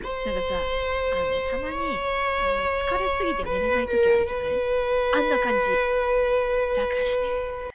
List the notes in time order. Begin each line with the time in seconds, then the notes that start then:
0.04 C5
1.71 C#5
3.45 B4
3.86 A#4
4.27 B4